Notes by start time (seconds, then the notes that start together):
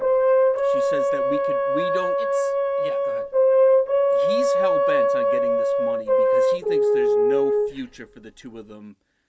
0.00 C5
0.54 C#5
3.32 C5
3.86 C#5
6.06 C5
6.62 G#4